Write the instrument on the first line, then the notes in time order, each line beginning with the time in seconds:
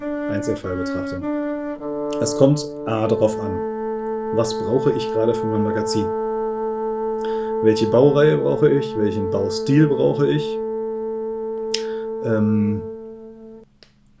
bassoon
0.00 D4
0.63 C#4
1.20 D4
1.78 D3
3.00 A3